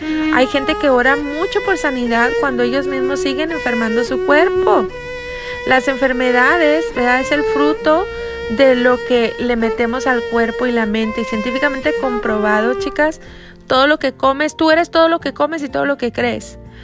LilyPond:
\new Staff \with { instrumentName = "viola" } { \time 4/4 \tempo 4 = 147 dis'4 gis'4. ais'8 b'4~ | b'4 ais'4 fis'2~ | fis'8 b'4 ais'8 fis'2 | b'2. ais'4~ |
ais'4 c''4 a'4 ais'4~ | ais'2.~ ais'8 a'8 | ais'2. c''4~ | c''4 ais'8 gis'8 g'2 | }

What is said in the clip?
Hay gente que ora mucho por sanidad cuando ellos mismos siguen enfermando su cuerpo. Las enfermedades, ¿verdad? Es el fruto de lo que le metemos al cuerpo y la mente. Y científicamente comprobado, chicas, todo lo que comes, tú eres todo lo que comes y todo lo que crees.